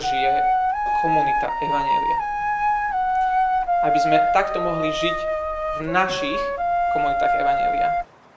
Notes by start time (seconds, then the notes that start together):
0.00 F#5
0.72 G#5
1.47 A#5
2.19 G#5
2.91 F#5
3.65 F5
4.36 D#5
5.85 C#5
6.57 F5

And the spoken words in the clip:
žije komunita Evanielia. Aby sme takto mohli žiť v našich komunitách Evanielia.